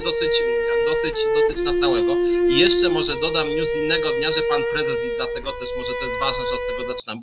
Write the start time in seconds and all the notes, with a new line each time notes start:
0.00 A#4
1.13 A4
1.55 F4
3.10 A#4
5.45 B4